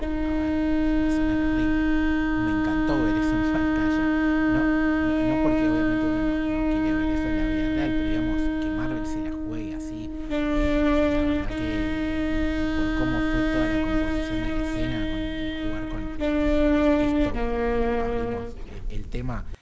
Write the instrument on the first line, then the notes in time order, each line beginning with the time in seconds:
viola
0.00 D#4
10.29 D4
11.49 D#4
16.18 D4
17.33 A#3